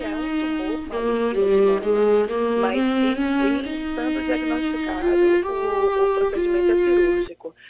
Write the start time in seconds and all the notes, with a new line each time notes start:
0.00 D#4
0.92 A#3
1.34 G3
1.82 G#3
2.29 A#3
2.73 C4
3.16 C#4
3.65 D#4
5.01 F4
5.42 G4
6.35 F4